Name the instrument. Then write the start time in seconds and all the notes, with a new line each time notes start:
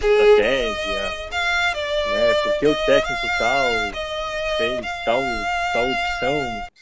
violin
0.01 G#4
0.42 D#5
1.31 F5
1.74 D5
2.65 D#5
3.04 F5
3.93 D#5
4.83 F5